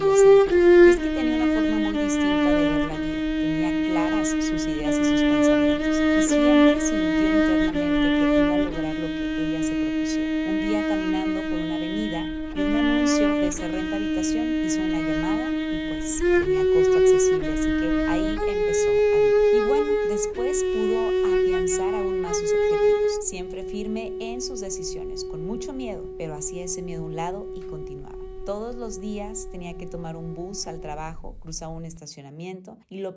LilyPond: \new Staff \with { instrumentName = "viola" } { \time 4/4 \tempo 4 = 62 g'8 f'8 dis'4 d'4 dis'4~ | dis'4 d'4 dis'8 d'8 dis'4 | d'4 dis'2.~ | dis'4 d'4 dis'2~ |
dis'8. f'16 fis'4 dis'4 gis'4~ | gis'4 fis'2 gis'4 | fis'1~ | fis'1 | }